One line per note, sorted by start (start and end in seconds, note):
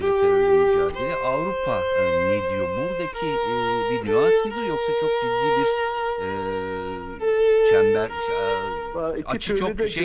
0.00 0.90 G4
0.94 3.13 C5
3.13 4.02 A#4
4.06 4.49 A4
4.49 7.18 A#4
7.18 8.08 A4
8.08 8.98 A#4